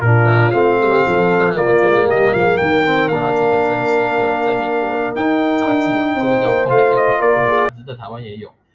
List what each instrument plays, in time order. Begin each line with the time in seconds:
0.00 tuba A#2, trombone D4, horn F4, trumpet A#4
0.51 tuba A3, trombone C4, trumpet F5
0.81 horn G4
1.06 tuba F3, horn A4
1.54 trombone A#3, tuba A#3, horn F4, trumpet D5
1.83 tuba G#3
2.06 tuba G3, horn G4, trumpet D#5
2.33 tuba F3, horn G#4, trumpet F5
2.57 tuba D#3, horn A#4, trumpet G5
2.85 trombone C4
3.08 tuba A#3, trombone D4, trumpet F5
5.15 tuba D#4, trombone D#4, trumpet G5
5.64 tuba D4
6.14 tuba C4, horn C5
6.44 tuba A#3
6.68 tuba A3, trombone F4, trumpet F5
6.96 trumpet D#5
7.19 tuba A#3, horn A#4, trumpet D5
7.47 horn G#4